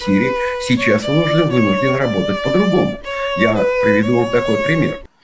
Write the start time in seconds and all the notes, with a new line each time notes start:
0.00 B4
0.76 C#5
1.01 D5
1.50 C#5
2.00 D5
3.04 C#5
3.54 B4
4.01 C#5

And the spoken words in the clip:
Сирии, сейчас вынужден, вынужден работать по-другому. Я приведу вам такой пример.